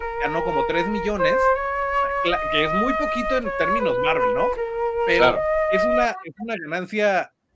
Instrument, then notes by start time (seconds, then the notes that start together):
flute
0.00 A#4
1.17 C5
1.54 C#5
2.28 D#5
3.43 C#5
3.79 B4
4.56 A#4
5.32 D#5